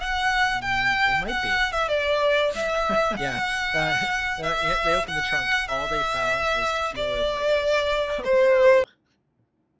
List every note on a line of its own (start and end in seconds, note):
0.00 0.61 F#5
0.61 1.24 G5
1.27 1.72 F#5
1.72 1.88 E5
1.88 2.51 D5
2.55 3.16 E5
3.16 4.42 F#5
4.42 5.06 E5
5.08 5.67 F#5
5.67 6.94 E5
6.96 8.22 D5
8.24 8.84 C5